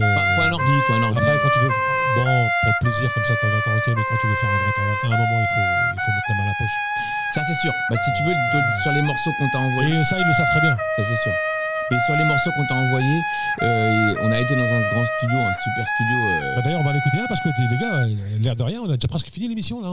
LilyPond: \new Staff \with { instrumentName = "trumpet" } { \time 4/4 \tempo 4 = 106 f''4 c''4 d''4 c''4 | f''4 d''2 c''4~ | c''4 f''4. fis''8 gis''4~ | gis''4 fis''4 f''4. fis''8 |
gis''4. fis''8 f''4 dis''4~ | dis''4 f''4 fis''4 gis''4 | f''4 dis''2 f''8 fis''8 | gis''4 fis''2. | }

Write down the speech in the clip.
Bah, faut un ordi, il faut un ordi. Après, quand tu veux, bon, pour le plaisir comme ça de temps en temps, ok, mais quand tu veux faire un vrai travail, à un moment, il faut, il faut mettre la main à la poche. Ça, c'est sûr. Bah, si tu veux, sur les morceaux qu'on t'a envoyés, Et ça, ils le savent très bien. ça, c'est sûr. Mais sur les morceaux qu'on t'a envoyés, euh, on a été dans un grand studio, un super studio. euh, Bah, D'ailleurs, on va l'écouter un parce que les gars, euh, l'air de rien, on a déjà presque fini l'émission là.